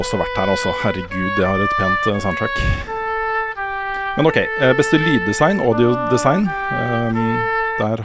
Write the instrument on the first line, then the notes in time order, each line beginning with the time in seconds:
oboe
0.00 B4
1.09 C#5
1.42 D5
2.12 C#5
2.86 A4
3.55 G4
4.26 A4
5.70 D4
6.45 G4
7.14 A4